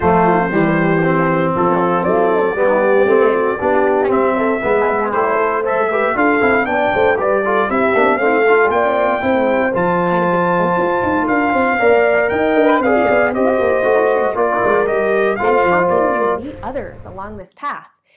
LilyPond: <<
  \new Staff \with { instrumentName = "trumpet" } { \time 4/4 \tempo 4 = 117 c''2. a'4 | d''1 | e''2 c''4 e''4 | f''4 g''4 d''4 e''4 |
f''4 g''2 a''4~ | a''2 f''2 | g''4 f''4 dis''2 | d''4 dis''4 f''4 d''4 | }
  \new Staff \with { instrumentName = "horn" } { \time 4/4 f'4 g'2 f'4 | a'4 g'4. fis'8 g'4~ | g'8 a'8 b'4 a'4 c''8 b'8 | a'4 d''8 c''8 b'8 a'8 g'4 |
a'4 d''4 c''2~ | c''2 ais'8 c''8 d''4 | dis''4 d''4 c''2 | ais'2 c''4. ais'8 | }
  \new Staff \with { instrumentName = "trombone" } { \time 4/4 a4 g4 c'2~ | c'4 b4 c'4 d'4 | c'4 b4 e'4 a'8 g'8 | f'8 e'8 d'4 g'8 f'8 e'8 d'8 |
c'8 f'4. e'4 f'4~ | f'2. ais'4~ | ais'4 gis'4 g'4 fis'4 | f'4 g'4 f'2 | }
  \new Staff \with { instrumentName = "tuba" } { \time 4/4 f4 e2 f4 | fis4 g4 a4 b4 | c'4 gis4 a2 | d'8 c'8 b8 a8 g4 c'8 ais8 |
a4 ais4 c'4 f4~ | f4 f'8 dis'8 d'8 c'8 ais4 | dis'8 d'8 c'8 b8 c'8 ais8 a4 | ais8 gis8 g4 a8 f8 ais4 | }
>>